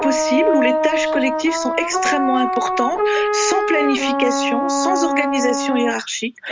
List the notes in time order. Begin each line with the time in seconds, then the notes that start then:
0.00 D#4
1.45 E4
1.92 F#4
2.98 G#4
3.97 C#4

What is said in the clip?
possible, où les tâches collectives sont extrêmement importantes, sans planification, sans organisation hiérarchique.